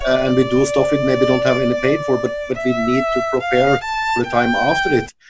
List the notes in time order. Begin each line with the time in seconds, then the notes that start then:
0.00 D5
2.55 E5
3.40 F5
3.81 A5
4.23 G5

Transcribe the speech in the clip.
Uh, and we do stuff we maybe don't have any paid for, but but we need to prepare for the time after it.